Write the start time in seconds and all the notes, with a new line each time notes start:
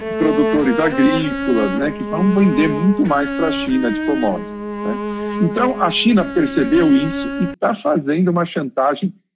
0.00 A3
0.60 A#3
0.91 C4
1.21 C#4
1.81 G#3
3.07 C#4
3.69 D#4
4.32 G#3
6.15 C#4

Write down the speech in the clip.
produtores agrícolas, né, que vão vender muito mais para a China de commodities. Né? Então, a China percebeu isso e está fazendo uma chantagem